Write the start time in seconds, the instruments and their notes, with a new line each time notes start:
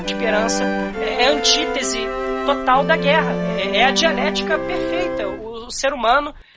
0.00 cello G3, viola D4, violin B4 G5
0.92 cello A3, viola C4, violin A4 F5
1.38 cello B3
1.79 cello C4, violin G4 E5
2.71 cello F3, violin A4 D5
3.18 viola B3
3.38 viola A3
3.60 cello G3, viola B3, violin G4
4.50 cello C3, viola E4, violin C5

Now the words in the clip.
esperança. É, é antítese total da guerra. É, é a dialética perfeita. O ser humano